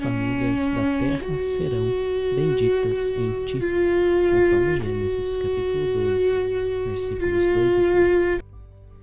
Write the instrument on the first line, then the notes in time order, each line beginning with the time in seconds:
viola
0.00 C#4
1.21 F#4
3.61 F4
4.82 F#4
7.19 F4